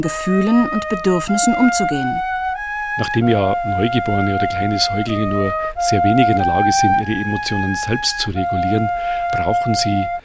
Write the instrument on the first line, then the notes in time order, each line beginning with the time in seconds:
flute
0.01 D#5
1.27 F5
1.91 F#5
2.54 G#5
3.20 F5
5.07 D#5
5.75 F5
6.38 G5
7.00 G#5
8.34 F5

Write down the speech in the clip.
Gefühlen und Bedürfnissen umzugehen. Nachdem ja Neugeborene oder kleine Säuglinge nur sehr wenig in der Lage sind, ihre Emotionen selbst zu regulieren, brauchen sie